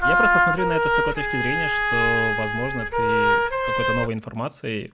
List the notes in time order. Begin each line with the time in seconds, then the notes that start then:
0.00 F4
0.57 A#4
1.14 G#4
2.91 A#4
3.51 C5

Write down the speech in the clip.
Я просто смотрю на это с такой точки зрения, что, возможно, ты какой-то новой информацией...